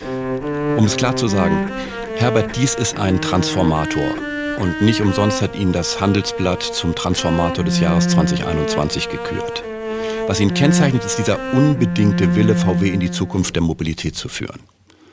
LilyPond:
\new Staff \with { instrumentName = "cello" } { \time 4/4 \tempo 4 = 143 c4 d4 c4 g4 | c'8 ais8 a4 ais4 dis4~ | dis4 dis'4 d'4 dis'4 | c'4 ais2.~ |
ais4 c'4 f2 | a4 ais2 a4~ | a4 f4 ais4 c'4 | f1 | }